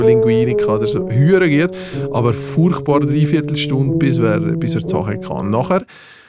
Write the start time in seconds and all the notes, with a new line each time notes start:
0.00 A3
0.48 G#3
0.95 F#3
1.93 C#3
2.88 D3
3.86 E3
4.86 F#3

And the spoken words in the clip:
Linguine oder so. Höher geht, aber furchtbar dreiviertel Stunde, bis wir, bis wir die Sache hatten. Nachher